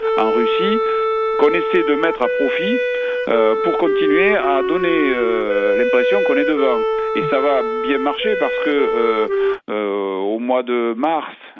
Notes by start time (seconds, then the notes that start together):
0.00 A4
2.19 B4
3.29 A4
3.82 G4
4.38 F#4
5.45 B4
6.55 A4
8.19 B4
8.75 A4
9.27 G4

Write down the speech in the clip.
en Russie qu'on essaie de mettre à profit euh, pour continuer à donner euh, l'impression qu'on est devant. Et ça va bien marcher parce que euh, euh au mois de mars